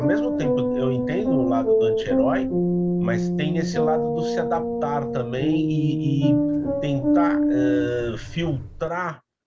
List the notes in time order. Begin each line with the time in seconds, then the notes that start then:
0.00 D4
0.42 B3
1.24 C4
1.64 A3
2.09 C4
2.50 F3
3.74 A#3
5.38 D#3
6.21 D4
6.65 C#4
7.02 D4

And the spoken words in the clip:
mesmo tempo, eu entendo o lado do anti-herói, mas tem esse lado do se adaptar também e, e tentar uh, filtrar